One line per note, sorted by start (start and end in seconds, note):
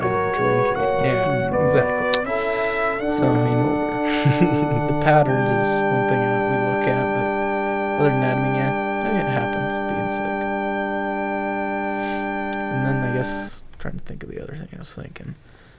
0.00 0.34 F#3
0.00 2.25 F#4
0.00 0.38 A#4
0.00 0.75 C#5
0.34 0.72 G#3
0.34 0.77 B4
0.75 1.11 A#3
0.75 1.51 C#5
0.75 1.50 F#5
1.11 1.48 F#3
1.51 2.23 B3
1.51 2.26 B4
1.51 2.25 D5
2.23 2.98 C#4
2.23 3.00 E4
2.23 5.27 A4
2.23 2.99 E5
2.99 4.48 D4
2.99 13.49 D4
2.99 5.24 F#5
4.48 5.23 D3
5.26 13.49 G3
5.26 13.49 A#4
5.26 13.49 G5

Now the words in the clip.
night of drinking. Yeah, Hmm. exactly. So I mean, over. the patterns is one thing we look at, but other than that, I mean, yeah, maybe it happens being sick. And then I guess trying to think of the other thing I was thinking